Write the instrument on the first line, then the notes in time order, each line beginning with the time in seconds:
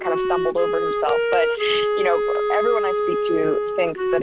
clarinet
0.00 F#4
0.54 G#4
1.05 A#4
1.56 G#4
3.95 F#4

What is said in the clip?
kind of stumbled over himself. But you know, everyone I speak to thinks that